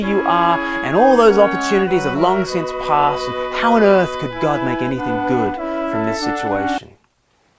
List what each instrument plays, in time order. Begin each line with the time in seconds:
0.00 bassoon C#4, clarinet E4, oboe G#4, flute C#5
0.93 bassoon B3, clarinet D#4
1.23 bassoon A#3, clarinet C#4, oboe C#5, flute F#5
1.53 bassoon G#3
1.86 bassoon F#3, clarinet F#4, oboe B4
2.14 oboe A#4, flute E5
2.45 bassoon B3, oboe B4, flute D#5
4.30 clarinet E4, bassoon E4, flute G#5
4.95 bassoon B3, clarinet D4, flute F#5
5.56 bassoon C#4, clarinet E4, flute E5
5.91 oboe A4
6.19 clarinet D4, bassoon D4, flute F#5
6.50 clarinet C#4, oboe F#4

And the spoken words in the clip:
you are, and all those opportunities have long since passed. And how on earth could God make anything good from this situation?